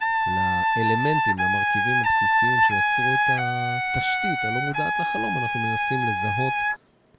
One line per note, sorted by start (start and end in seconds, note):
0.00 1.35 A5
1.37 2.04 G#5
2.04 2.70 A5
2.70 3.38 G#5
3.38 4.73 F#5
4.73 6.76 G#5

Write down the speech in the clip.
לאלמנטים, למרכיבים הבסיסיים שיצרו את התשתית הלא מודעת לחלום, אנחנו מנסים לזהות